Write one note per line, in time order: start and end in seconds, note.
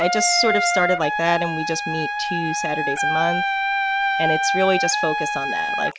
0.00 0.98 F5
1.01 2.96 G#5
2.96 4.91 G5
4.91 5.90 G#5